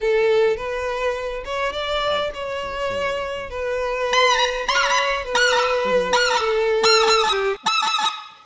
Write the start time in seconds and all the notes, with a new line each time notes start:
0.01 A4
0.56 B4
1.45 C#5
1.72 D5
2.34 C#5
3.50 B4
4.67 C#5
5.25 B4
6.39 A4
7.30 G4